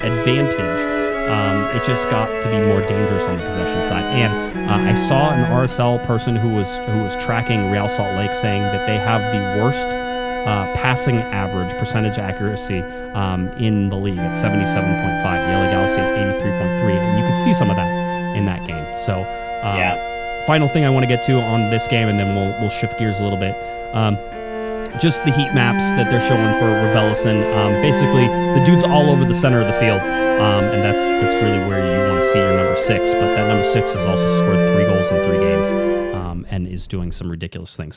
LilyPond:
<<
  \new Staff \with { instrumentName = "violin" } { \time 4/4 \tempo 4 = 53 e''2. fis''4 | gis''4 fis''2.~ | fis''1~ | fis''8 g''2 a''4.~ |
a''8 f''2.~ f''8~ | f''2 g''2 | a''2 g''4 f''4 | e''4 f''4 d''2 | }
  \new Staff \with { instrumentName = "violin" } { \time 4/4 b'4 cis''2 b'4~ | b'1~ | b'1~ | b'4. c''2~ c''8~ |
c''8 d''2.~ d''8~ | d''2. c''4~ | c''2 d''8 c''4 ais'8 | c''2. b'4 | }
  \new Staff \with { instrumentName = "viola" } { \time 4/4 gis'2 a'4 dis'4 | e'4 dis'2.~ | dis'1~ | dis'8 d'4 e'4 f'4.~ |
f'1~ | f'2. e'4 | f'2~ f'8 e'8 f'4 | g'4 f'8 g'8 a'4 g'8 f'8 | }
  \new Staff \with { instrumentName = "cello" } { \time 4/4 e'8 d'8 cis'8 b8 a8 b8 a8 gis8 | fis8 e8 b2.~ | b1~ | b8 e4 c'4 f4.~ |
f8 ais2.~ ais8~ | ais4. a8 ais8 g8 c'8 ais8 | a8 g8 f4 ais8 c'8 cis'4 | c'8 ais8 a4 f4 g4 | }
>>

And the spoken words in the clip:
advantage um, it just got to be more dangerous on the possession side. And uh, I saw an RSL person who was who was tracking Real Salt Lake saying that they have the worst uh, passing average percentage accuracy um, in the league at 77.5. The LA Galaxy at 83.3, and you could see some of that in that game. So um, Yeah. Final thing I want to get to on this game, and then we'll we'll shift gears a little bit. Um, just the heat maps that they're showing for Raveloson. Um, basically, the dude's all over the center of the field, um, and that's that's really where you want to see your number six. But that number six has also scored three goals in three games, um, and is doing some ridiculous things.